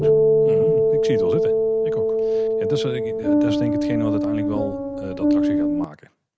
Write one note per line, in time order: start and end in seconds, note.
0.00 3.23 A3
3.23 4.53 D4
4.54 5.19 C#4
5.19 5.84 D4